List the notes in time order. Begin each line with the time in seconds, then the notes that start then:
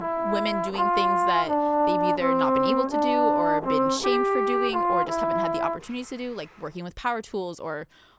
0.00 E4
0.77 F4
1.46 D4
2.19 C4
2.90 D4
3.64 C4
4.03 G4
4.73 F4
5.07 E4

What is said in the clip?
women doing things that they've either not been able to do or been shamed for doing or just haven't had the opportunities to do, like working with power tools or